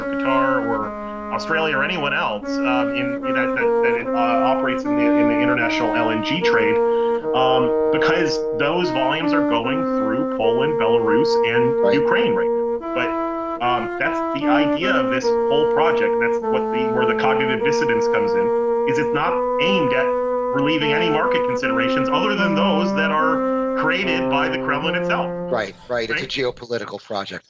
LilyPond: \new Staff \with { instrumentName = "bassoon" } { \time 4/4 \tempo 4 = 75 cis'4 gis2 cis'4 | c'8 ais8 c'4 d'4 dis'4 | ais4 dis2 dis'8 d'8 | c'4 ais2. |
e'4 f'8 e'8 d'8 c'8 ais4~ | ais8 a4. ais2 | b2 a8 b8 c'4 | g4 c'4 c4 f4 | }